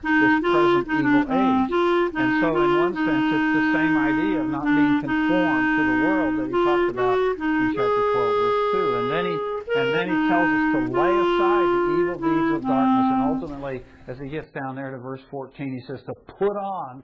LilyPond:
\new Staff \with { instrumentName = "clarinet" } { \time 4/4 \tempo 4 = 143 dis'4 f'4 dis'8 d'8 c'4 | f'4 dis'4 f'4 dis'4~ | dis'2. d'4 | dis'2.~ dis'8 f'8~ |
f'8 fis'4 dis'4 gis'4.~ | gis'2. ais'4 | dis'2 f'2~ | f'4 e'4 c'2 | }